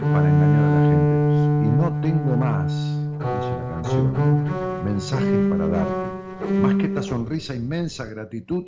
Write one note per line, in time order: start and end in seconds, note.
0.00 3.22 D3
3.22 3.86 B2
3.86 4.16 C3
4.16 4.48 D3
4.48 5.12 F#3
5.15 5.77 G3
5.77 6.42 F#3
6.45 7.09 G3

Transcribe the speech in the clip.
para engañar a la gente. Y no tengo más, dice la canción, mensajes para darte más que esta sonrisa inmensa, gratitud